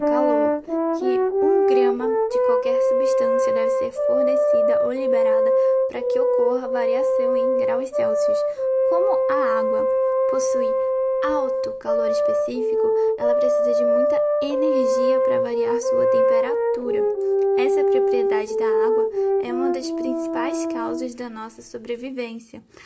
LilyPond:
\new Staff \with { instrumentName = "horn" } { \time 4/4 \tempo 4 = 91 d'4 e'8 fis'8 g'4 a'8 b'8 | c''2 d''4. c''8~ | c''4 b'4 c''2 | d''4 c''2.~ |
c''2 d''4 a'4 | d''2 c''4. ais'8 | c''4 ais'8 gis'8 g'2 | a'4 g'8 f'8 e'2 | }